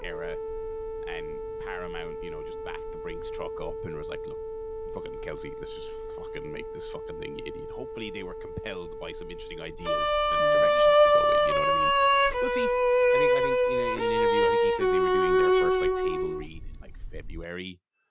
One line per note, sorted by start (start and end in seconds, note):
0.00 9.85 A4
9.85 11.50 D5
11.50 12.32 C#5
12.33 13.97 B4
13.98 14.78 A#4
14.78 16.43 F#4